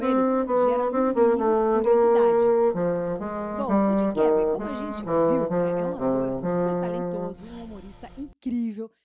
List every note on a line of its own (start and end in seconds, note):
0.00 0.46 C4
0.46 0.91 B3
0.91 1.14 C4
1.14 1.37 A#3
1.37 1.83 A3
1.83 2.73 A#3
2.73 3.19 F3
3.19 3.65 G#3
3.68 4.14 G3
4.14 4.57 D#3
4.57 5.03 G#3
5.05 5.49 E3
5.49 5.95 F3
5.97 6.41 C3
6.41 7.33 F3